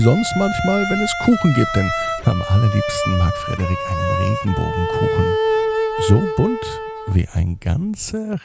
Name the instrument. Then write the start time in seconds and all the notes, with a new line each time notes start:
violin
0.00 F5
1.31 E5
2.24 D5
3.60 C#5
4.46 A4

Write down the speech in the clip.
sonst manchmal, wenn es Kuchen gibt, denn am allerliebsten mag Frederik einen Regenbogenkuchen. So bunt wie ein ganzer